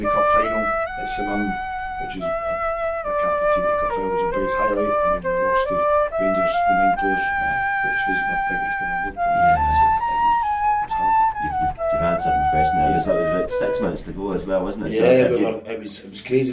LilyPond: \new Staff \with { instrumentName = "flute" } { \time 4/4 \tempo 4 = 138 d''4 e''4 fis''2~ | fis''4 e''2 d''4~ | d''4 ais'4 c''4 d''4 | c''4 d''4 e''4 f''4 |
g''1~ | g''4 f''4 a''4 ais''4 | gis''4 a''4 gis''8 fis''8 e''4 | fis''2 dis''4 b'4 | }